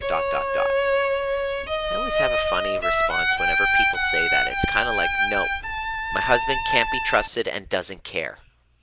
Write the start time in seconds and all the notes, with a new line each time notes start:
0.01 C#5
1.66 D#5
2.81 E5
3.09 F#5
3.38 G5
3.94 F#5
4.50 G5
5.63 A5